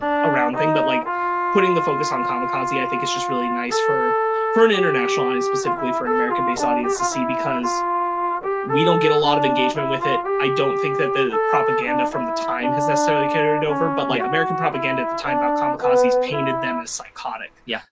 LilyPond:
\new Staff \with { instrumentName = "trombone" } { \time 4/4 \tempo 4 = 114 d'4 dis'4 f'2~ | f'2. a'4~ | a'4 g'4.~ g'16 f'16 e'8 a'8 | f'8 d'8 g'16 f'16 e'4 f'4. |
g'8 a'4 d'4 e'8 f'8 g'8~ | g'4. a'4 d'8 e'4 | d'2 cis'4 fis'4 | e'4 d'4 b4 e'4 | }